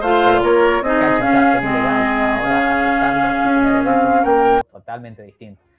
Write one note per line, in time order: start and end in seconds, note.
0.00 0.41 A3
0.00 0.83 F4
0.00 0.40 C5
0.00 0.42 F5
0.43 0.81 A#3
0.43 0.83 A#4
0.43 0.83 C#5
0.81 1.21 C4
0.81 1.20 D#4
0.81 4.22 G#4
0.81 1.21 D#5
1.20 1.60 C#4
1.20 1.61 C#4
1.20 1.61 F5
1.61 2.41 G#3
1.61 2.42 C4
1.61 2.42 D#5
2.41 3.41 C#3
2.41 4.61 C#4
2.41 3.62 F5
3.44 3.84 C#4
3.62 3.82 D#5
3.84 4.25 C4
3.84 4.24 F5
4.22 4.61 A#3
4.22 4.61 A#4
4.22 4.61 G5